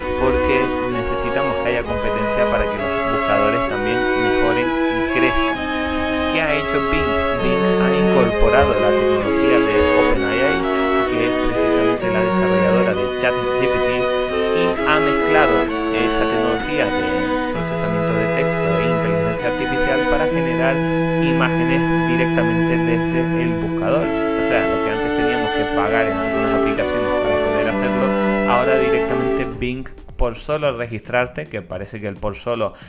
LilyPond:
<<
  \new Staff \with { instrumentName = "violin" } { \time 4/4 \tempo 4 = 65 b'4 cis''4 dis''4 e''4 | fis''4 gis''2 e''4 | dis''2 cis''4 fis''8 e''8 | dis''4 cis''4 dis''2 |
e''4 fis''2 e''4~ | e''4 fis''4 gis''2~ | gis''2 e''4 fis''4 | e''4 d''4 e''2 | }
  \new Staff \with { instrumentName = "violin" } { \time 4/4 fis'2 b'4 cis''4 | b'4. cis''8 dis''4 cis''4~ | cis''4 c''4 gis'4 fis'4~ | fis'8 gis'8 ais'4 b'4. a'8 |
gis'4 cis''4 b'2~ | b'1~ | b'2 a'2~ | a'8 g'8 fis'4 b'4 a'8 g'8 | }
  \new Staff \with { instrumentName = "viola" } { \time 4/4 dis'4 cis'4 gis'2 | fis'4 e'4 dis'4 gis'4 | a'4 gis'8 fis'8 e'8 dis'8 cis'4 | dis'8 e'8 fis'2. |
e'2 dis'4 gis'4~ | gis'4 dis'4 e'2~ | e'2. d'4 | cis'4 d'2 cis'4 | }
  \new Staff \with { instrumentName = "cello" } { \time 4/4 b4 ais4 gis4 cis'4 | dis'4 e'4 c'4 cis'4 | fis4 gis4 cis'8 b8 ais4 | b4 fis4 b4. c'8 |
cis'8 b8 a4 b4 e4~ | e4 b4 e2~ | e2 cis'4 d'4 | a4 b8 a8 g4 a4 | }
>>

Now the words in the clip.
porque necesitamos que haya competencia para que los buscadores también mejoren y crezcan. ¿Qué ha hecho Bing? Bing ha incorporado la tecnología de OpenAI, que es precisamente la desarrolladora de ChatGPT, y ha mezclado esa tecnología de procesamiento de texto e inteligencia artificial para generar imágenes directamente desde el buscador. O sea, lo que antes teníamos que pagar en algunas aplicaciones para poder hacerlo, ahora directamente Bing por solo registrarte, que parece que el por solo